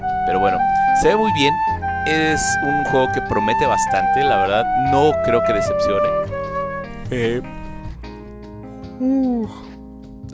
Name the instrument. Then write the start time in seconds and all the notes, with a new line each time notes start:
flute
0.00 F#5
0.58 G5
1.02 A5
1.81 G5
3.28 A5
3.88 G5
4.50 F#5
5.09 E5
5.65 D5
6.29 C#5